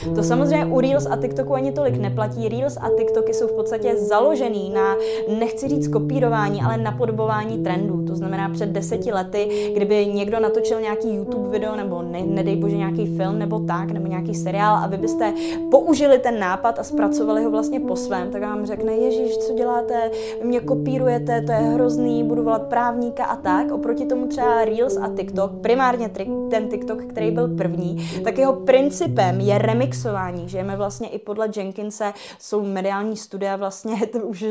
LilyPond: \new Staff \with { instrumentName = "tuba" } { \time 4/4 \tempo 4 = 64 e4 cis4 b,4 a4 | gis4 a4 d4 b,4 | e4. fis8 gis4 a4 | b4 e2. |
e'4 cis'4 d'4 b4 | a2 d4 d'4 | cis'4 d'4 a8 g8 fis4 | b4 e4 fis4 b,4 | }